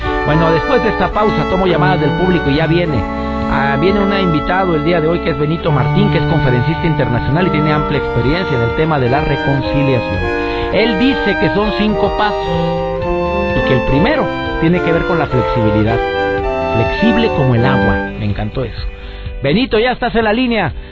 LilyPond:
<<
  \new Staff \with { instrumentName = "oboe" } { \time 4/4 \tempo 4 = 106 d''2 e''4 fis''4~ | fis''4 e''2.~ | e''2 fis''2~ | fis''4 e''4 f''2 |
g''4 gis''2 g''4~ | g''8 gis''8 ais''2 a''4~ | a''4 g''4 f''4 e''8 f''8 | g''4 a''2 g''4 | }
  \new Staff \with { instrumentName = "horn" } { \time 4/4 a'4. gis'8 a'2~ | a'1~ | a'1~ | a'4 ais'2.~ |
ais'4 c''4 ais'2 | dis''8 d''8 dis''4 c''2~ | c''4. ais'8 a'8 b'8 c''4 | b'4 e''4 d''8 c''8 b'4 | }
  \new Staff \with { instrumentName = "saxophone" } { \time 4/4 fis'8 e'8 d'4 cis'4 d'4~ | d'4 cis'2.~ | cis'2 d'2~ | d'1 |
dis'2 f'4 dis'8 d'8 | dis'8 f'8 g'2 f'4 | c'8 d'8 e'4 f'4 a'4 | g'2 fis'4 d'4 | }
  \new Staff \with { instrumentName = "double bass" } { \time 4/4 d'8 cis'8 b4 a4 d8 e8 | fis8 d8 a2.~ | a2 d2~ | d4 g4 ais2 |
dis'8 d'8 c'4 d'4 dis'4~ | dis'4 dis4 e4 f8 g8 | a8 ais8 c'4 d'4 dis'4 | e'8 d'8 c'4 d'4 g4 | }
>>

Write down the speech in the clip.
Bueno, después de esta pausa tomo llamadas del público y ya viene. Ah, viene un invitado el día de hoy que es Benito Martín, que es conferencista internacional y tiene amplia experiencia en el tema de la reconciliación. Él dice que son cinco pasos y que el primero tiene que ver con la flexibilidad. Flexible como el agua. Me encantó eso. Benito, ya estás en la línea.